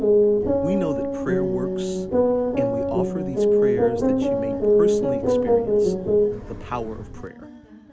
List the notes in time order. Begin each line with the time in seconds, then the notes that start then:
0.00 G#3
0.45 C#4
1.27 F#3
2.11 B3
2.53 C#4
2.93 F#3
3.35 G#3
3.78 A#3
4.00 C4
4.21 C#4
4.60 G#3
5.02 C#4
5.24 B3
5.46 A#3
5.66 G#3
5.84 F#3
6.06 G#3